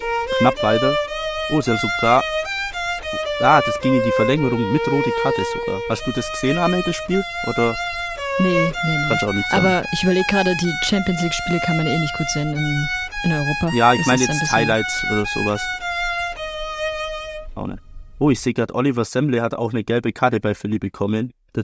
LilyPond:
\new Staff \with { instrumentName = "violin" } { \time 4/4 \tempo 4 = 110 ais'8 c''8 d''4 dis''4 f''4 | dis''8 g''8 f''8 dis''8 d''4 c''4 | ais'2. dis''4~ | dis''4 f''2 cis''4 |
f''4 fis''4 gis''4. fis''8 | f''2. fis''4 | gis''4 ais''4 gis''4 fis''4 | gis''8 fis''8 f''4 dis''2 | }